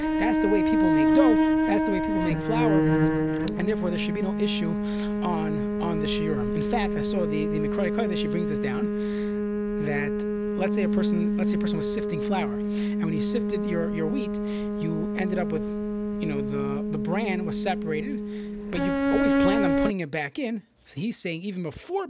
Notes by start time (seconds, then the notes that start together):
0.00 D#4
2.30 D#3
3.45 G#3
18.76 C#4